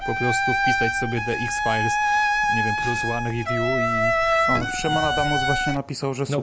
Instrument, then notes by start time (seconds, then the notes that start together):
violin
0.00 G5
1.15 G#5
3.46 E5
4.60 F#5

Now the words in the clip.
Po prostu wpisać sobie The X-Files, nie wiem, plus one review i O, Szymon Adamus właśnie napisał, że No super.